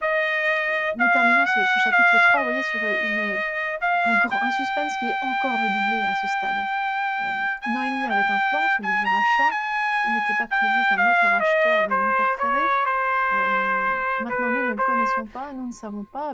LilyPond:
\new Staff \with { instrumentName = "trumpet" } { \time 4/4 \tempo 4 = 126 dis''2 f''4 fis''4 | f''4 dis''2. | f''4 g''2.~ | g''1 |
gis''4 g''4. gis''8 ais''4 | gis''2 g''4 f''4 | dis''4 c''4 cis''4 c''4~ | c''2 b'4 c''4 | }